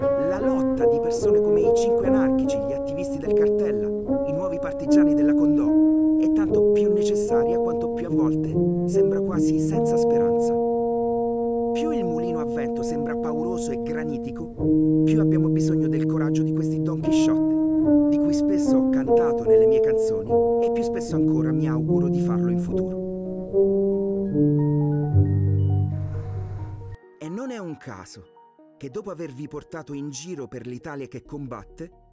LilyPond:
\new Staff \with { instrumentName = "tuba" } { \time 4/4 \tempo 4 = 74 cis'8 c'8 ais8 gis8 ais8 c'8 cis'4 | gis4 cis'4 d'4 dis'4 | gis4 ais4 dis8 f8 g8 dis8 | ais1~ |
ais2 dis2~ | dis4 dis'4 d'4 c'8 ais8 | a4 ais4 dis4 f4 | fis4 g4 d4 g,4 | }